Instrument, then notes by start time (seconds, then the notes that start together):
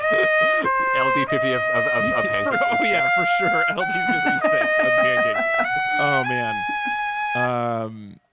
trumpet
0.00 D#5
0.64 C5
1.27 D#5
2.51 F5
3.79 F#5
4.41 D#5
5.34 E5
5.64 F#5
6.24 G#5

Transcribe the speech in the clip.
the LD fifty of, of, of, of pancakes. For, oh yeah, for sure. LD fifty six on pancakes. Oh man. Um.